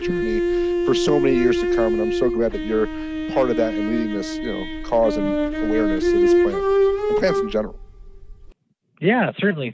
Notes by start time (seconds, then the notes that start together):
0.00 F4
2.51 D#4
5.03 D4
5.52 D#4
6.01 F4
6.51 G4
6.98 G#4
7.25 G4